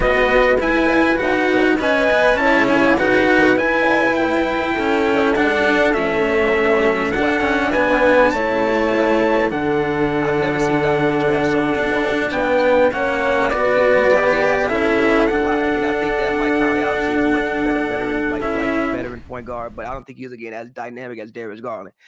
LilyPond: <<
  \new Staff \with { instrumentName = "trumpet" } { \time 4/4 \tempo 4 = 101 dis''4 gis''4 fis''4 gis''4 | a''8 gis''8 fis''4 gis''4 g''4~ | g''4 fis''4 e''2 | fis''4 gis''4 a''2 |
fis''1~ | fis''8. g''4 fis''4 d''4~ d''16~ | d''8. e''4 fis''2~ fis''16~ | fis''2. e''4 | }
  \new Staff \with { instrumentName = "horn" } { \time 4/4 b'2. dis''4 | cis''4 b'2. | a'1~ | a'4 b'4 cis''2 |
a'1~ | a'8. b'4 cis''4 b'4~ b'16~ | b'8. a'2.~ a'16~ | a'1 | }
  \new Staff \with { instrumentName = "cello" } { \time 4/4 fis'4 e'4 fis'4 b'4 | e'4 fis'4 e'2~ | e'4 d'4 cis'2 | d'2 e'2 |
d'1~ | d'4.~ d'16 cis'4 fis'4 g'16~ | g'8. e'4 d'2~ d'16~ | d'2. e'4 | }
  \new Staff \with { instrumentName = "cello" } { \time 4/4 b4 e'4 dis'4 cis'8 b8 | cis'4 dis'4 e'2 | cis'4 d'4 a2 | d'8 cis'8 b4 a2 |
d2.~ d8. d'16~ | d'8. b4 ais4 b4~ b16~ | b8. cis'4 d'2~ d'16~ | d'2. cis'4 | }
>>